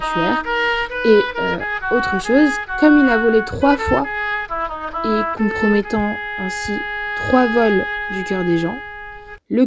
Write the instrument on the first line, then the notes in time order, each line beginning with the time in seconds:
oboe
0.00 D#4
0.44 A#4
0.89 B4
1.34 A#4
1.59 G#4
1.80 F#4
2.23 G#4
2.67 F#4
3.60 B4
3.78 A4
4.03 G#4
4.49 E4
4.68 D#4
4.92 E4
5.38 A4
5.83 G#4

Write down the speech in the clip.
tuèrent. Et autre chose, comme il a volé trois fois et compromettant ainsi trois vols du cœur des gens, le